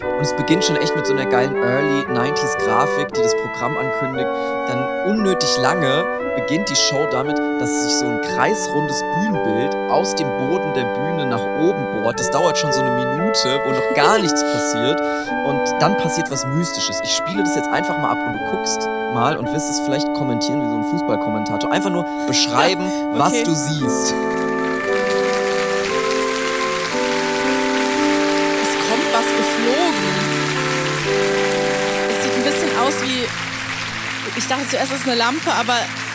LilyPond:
<<
  \new Staff \with { instrumentName = "trumpet" } { \time 4/4 \tempo 4 = 58 b'4. cis''8 d''4 e''4 | fis''4 d''4 e''4 fis''4 | a''4 g''2~ g''8. a''16~ | a''8. e''4 fis''4 g''4 e''16~ |
e''8. fis''4 g''4 fis''4~ fis''16~ | fis''2. d''4~ | d''4 c''4 b'4 a'4~ | a'2 g'2 | }
  \new Staff \with { instrumentName = "horn" } { \time 4/4 fis'4 g'4 a'8 b'8 a'4 | cis''4 b'4. a'4.~ | a'4 b'2~ b'8. d''16~ | d''8. cis''4 d''4 b'4 a'16~ |
a'1~ | a'2. fis'4 | g'4. fis'8 g'2~ | g'4 fis'4 d'2 | }
  \new Staff \with { instrumentName = "trombone" } { \time 4/4 d'4. e'8 fis'4 e'4 | cis'4 fis'4 e'4 d'4~ | d'2.~ d'8. a'16~ | a'2~ a'8. d'4 e'16~ |
e'8. d'4 a4 d'4~ d'16~ | d'2. a4 | b4 c'4 d'2~ | d'4. c'8 b2 | }
  \new Staff \with { instrumentName = "tuba" } { \time 4/4 b8 a8 g4 fis8 g8 a4 | ais4 b4 cis'4 d'4 | fis4 g2~ g8. fis16~ | fis16 g8 a4 d'4 b4 cis'16~ |
cis'8. d'4 cis'4 d'4~ d'16~ | d'2. c'4 | g4 a4 b8 c'8 d'4~ | d'4 d4 g2 | }
>>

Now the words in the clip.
Und es beginnt schon echt mit so einer geilen Early 90s Grafik, die das Programm ankündigt. Dann unnötig lange beginnt die Show damit, dass sich so ein kreisrundes Bühnenbild aus dem Boden der Bühne nach oben bohrt. Das dauert schon so eine Minute, wo noch gar nichts passiert. Und dann passiert was Mystisches. Ich spiele das jetzt einfach mal ab und du guckst mal und wirst es vielleicht kommentieren wie so ein Fußballkommentator. Einfach nur beschreiben, was okay. du siehst. Es kommt was geflogen. Es sieht ein bisschen aus wie. Ich dachte zuerst, es ist eine Lampe, aber